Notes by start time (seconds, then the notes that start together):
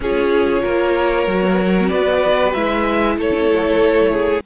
0.00 C#4 F4 G#4 C#5
0.62 A#3 A#4
1.26 F#3 F#4
1.88 B3 B4 D5
2.53 G#3 E4 E5
3.17 A3 A4 C#5
4.12 G#4